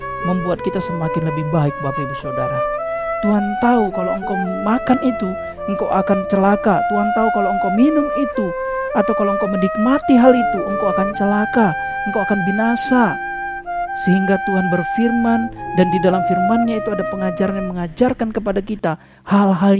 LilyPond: \new Staff \with { instrumentName = "flute" } { \time 4/4 \tempo 4 = 108 cis''4 b'2 cis''4 | d''4 e''4 fis''4 e''8 fis''16 g''16 | e''2 d''2 | f''2 d''4 c''4 |
d''4 dis''4 f''4 d''4 | g''1~ | g''8 f''8 g''2. | gis''4 f''4 dis''2 | }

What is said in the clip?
membuat kita semakin lebih baik Bapak Ibu Saudara. Tuhan tahu kalau engkau makan itu, engkau akan celaka. Tuhan tahu kalau engkau minum itu, atau kalau engkau menikmati hal itu, engkau akan celaka, engkau akan binasa. Sehingga Tuhan berfirman dan di dalam firmannya itu ada pengajaran yang mengajarkan kepada kita hal-hal